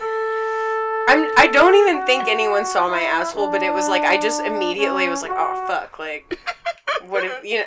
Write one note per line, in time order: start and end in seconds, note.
0.00 1.90 A4
1.92 2.87 F#4
2.87 3.35 E4
3.35 4.76 D4
4.76 5.24 C#4
5.28 5.76 F#4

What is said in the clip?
I'm. I don't even think anyone saw my asshole, but it was like I just immediately was like, oh fuck, like. What if you know?